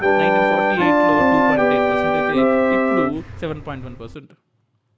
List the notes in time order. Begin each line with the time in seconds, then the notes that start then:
0.00 G3 D4 B4 G5
0.76 D4 F4 D5 A5
1.18 C4
1.56 B3 G4 G5
2.33 C4 C5 E5